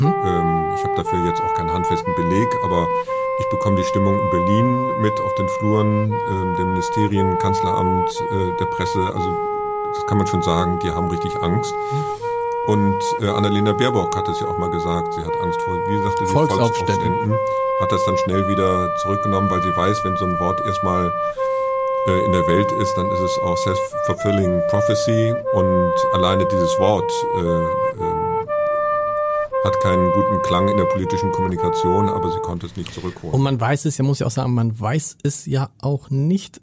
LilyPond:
\new Staff \with { instrumentName = "saxophone" } { \time 4/4 \tempo 4 = 59 g'4 a'4 b'4 c''4~ | c''2 ais'4 a'4 | ais'4 gis'2. | ais'4 gis'2 ais'4~ |
ais'4 c''4 d''2~ | d''4 c''2~ c''8 d''16 e''16 | d''4 c''4. ais'8 c''8 a'8 | d''4 c''4. ais'8 a'4 | }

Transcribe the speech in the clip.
Mhm. Ähm, ich habe dafür jetzt auch keinen handfesten Beleg, aber ich bekomme die Stimmung in Berlin mit auf den Fluren ähm, der Ministerien, Kanzleramt, äh, der Presse. Also das kann man schon sagen, die haben richtig Angst. Mhm. Und äh, Annalena Baerbock hat es ja auch mal gesagt, sie hat Angst vor, wie sagte sie, Volksaufständen. Volksaufständen. Hat das dann schnell wieder zurückgenommen, weil sie weiß, wenn so ein Wort erstmal äh, in der Welt ist, dann ist es auch self-fulfilling prophecy und alleine dieses Wort äh, äh, hat keinen guten Klang in der politischen Kommunikation, aber sie konnte es nicht zurückholen. Und man weiß es ja, muss ich auch sagen, man weiß es ja auch nicht.